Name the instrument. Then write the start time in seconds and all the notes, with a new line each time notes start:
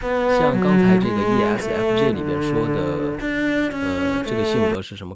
cello
0.02 B3
0.53 F#3
1.02 G#3
1.61 A3
2.13 D3
3.20 D4
3.71 C#4
4.25 A3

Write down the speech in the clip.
像刚才这个 ESFJ 里边说的，呃，这个性格是什么？